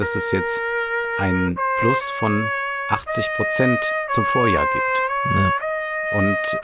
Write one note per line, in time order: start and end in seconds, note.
0.00 1.53 A#4
1.56 2.00 C5
2.00 3.02 C#5
3.06 4.07 D#5
4.07 4.58 C#5
4.58 5.08 C5
5.08 5.59 C#5
5.60 6.61 D#5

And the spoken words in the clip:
dass es jetzt ein Plus von 80 Prozent zum Vorjahr gibt. Ja. Und